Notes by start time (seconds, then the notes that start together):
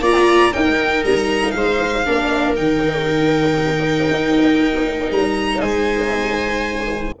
0.00 A#3 F4 D5 A#5
0.51 D#4 A#4 G5
1.04 G3 A#5
1.51 G#3 C5 F5
2.05 A#3 D4 A#4
2.56 D#3 D#4 G5
4.09 D#4
5.11 G3 A#5
5.60 G#3 C5 G#5